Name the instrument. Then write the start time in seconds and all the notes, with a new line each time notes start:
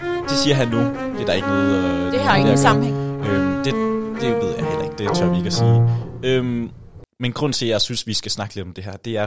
double bass
0.00 F4
0.24 C#4
0.49 D#4
0.70 C#4
0.95 C4
1.13 G#3
1.40 C#4
2.32 C#3
3.25 C#4
3.70 A3
4.17 A#3
4.61 D#3
5.10 F3
5.55 A#2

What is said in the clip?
det siger han nu. Det er der ikke noget, øh, Det har ingen at gøre. sammenhæng. Øhm, det, det ved jeg heller ikke. Det tør vi ikke at sige. Øhm, men grund til, at jeg synes, vi skal snakke lidt om det her, det er